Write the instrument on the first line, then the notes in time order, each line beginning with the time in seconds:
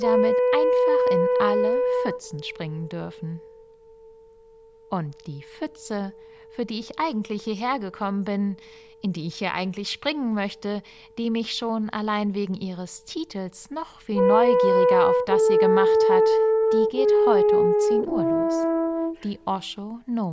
horn
0.00 B4
2.22 A4
14.14 B4
15.28 A4
16.93 G#4
18.06 E4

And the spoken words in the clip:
damit einfach in alle Pfützen springen dürfen. Und die Pfütze, für die ich eigentlich hierher gekommen bin, in die ich hier eigentlich springen möchte, die mich schon allein wegen ihres Titels noch viel neugieriger auf das hier gemacht hat, die geht heute um 10 Uhr los. Die Osho No